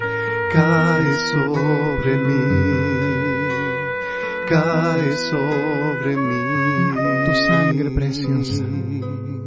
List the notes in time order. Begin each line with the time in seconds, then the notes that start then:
0.00 A#4
1.55 B4
6.14 C#5
6.95 D#5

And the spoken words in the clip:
Cae sobre mí. Cae sobre mí. Tu sangre preciosa.